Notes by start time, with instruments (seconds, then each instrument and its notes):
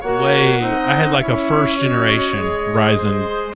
0.00 bassoon A#3, clarinet F#4, oboe C#5, flute F#5
0.59 bassoon C4, clarinet D#4, oboe D#5
1.18 bassoon C#4, clarinet E4, oboe C#5, flute E5
1.77 clarinet F#4, flute D#5
2.36 bassoon G#3, clarinet G#4
2.97 oboe C5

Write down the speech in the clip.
Way I had like a first generation Ryzen